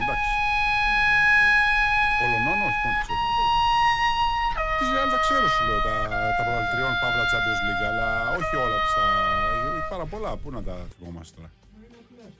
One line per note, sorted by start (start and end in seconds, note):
0.00 3.04 G#5
3.08 4.56 A#5
4.56 6.08 D#5
6.10 8.38 F5
8.40 9.92 D#5